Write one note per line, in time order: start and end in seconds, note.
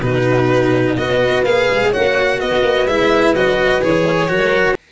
0.00 0.96 B2
0.00 0.97 D#4
0.00 0.96 F#4
0.00 0.95 B4
0.96 1.44 B3
0.96 1.45 F#4
0.96 1.90 B4
0.96 1.43 D#5
1.44 1.67 A#3
1.44 1.92 G#4
1.44 1.92 F5
1.70 1.94 G#3
1.90 2.41 A#3
1.90 2.88 F#4
1.90 2.37 C#5
1.90 2.40 F#5
2.38 2.62 B3
2.38 4.29 B4
2.38 2.87 D#5
2.62 2.85 A#3
2.86 3.34 G#3
2.86 3.35 E4
2.86 3.34 E5
3.34 3.82 F#3
3.34 3.81 F#4
3.34 3.83 D#5
3.81 4.29 E3
3.81 4.28 G#4
3.81 4.75 C#5
4.28 4.75 F#3
4.28 4.75 F#4
4.28 4.75 A#4